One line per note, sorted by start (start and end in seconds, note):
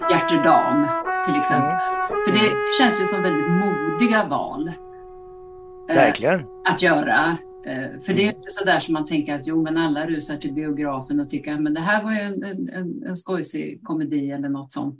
0.01 1.05 E4
1.05 2.10 F#4
2.12 4.21 G#4
4.21 11.83 F#4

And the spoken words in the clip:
Hjärtedam till exempel. Mm. För det mm. känns ju som väldigt modiga val. Eh, Verkligen. Eh, att göra. Eh, för det är mm. inte så där som man tänker att jo, men alla rusar till biografen och tycker att det här var ju en, en, en skojsig komedi eller något sånt.